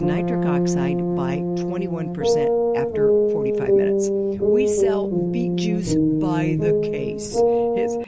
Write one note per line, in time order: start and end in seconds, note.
0.00 2.20 F3
2.20 2.91 A#3
2.91 3.65 G#3
3.65 4.38 G3
4.40 4.76 G#3
4.76 5.11 G3
5.11 5.84 F3
5.86 6.58 D#3
6.58 7.31 G#3
7.33 8.04 A#3